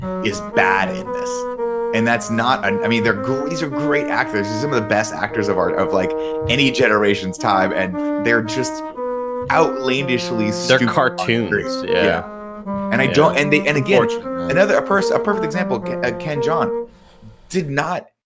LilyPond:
\new Staff \with { instrumentName = "bassoon" } { \time 4/4 \tempo 4 = 114 fis8 gis8 ais8 fis8 b4 ais4 | gis4 ais4 c'4 d'4 | dis'2 dis2~ | dis2 dis'4 d'4 |
dis'4 b4 c'4 f4~ | f2 c'8 ais8 gis4 | g4 f8 g8 gis8 ais8 c'4~ | c'8 ais8 a8 g8 f4 ais4 | }